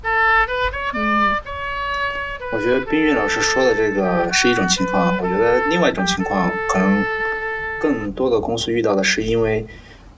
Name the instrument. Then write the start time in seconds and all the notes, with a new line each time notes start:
oboe
0.03 A4
0.47 B4
0.71 C#5
0.93 D5
1.45 C#5
2.39 B4
2.85 A4
4.02 G4
4.29 F#4
4.76 B4
5.22 A4
5.96 G4
6.18 A4